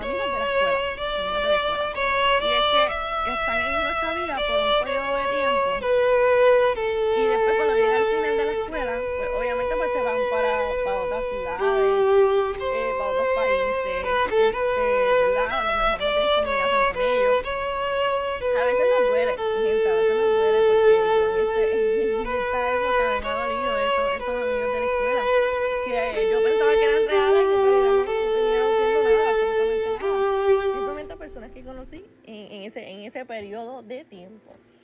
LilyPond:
\new Staff \with { instrumentName = "violin" } { \time 4/4 \tempo 4 = 62 cis''4 d''4 cis''8 d''8 e''4~ | e''8 d''8 cis''4 b'4 a'4~ | a'4 b'2. | g'4 c''4. b'16 a'16 b'4 |
e''8 d''8 cis''8 b'8 cis''4 b'4 | a'2. b'4 | cis''4 b'2 a'4 | g'4 a'2 g'4 | }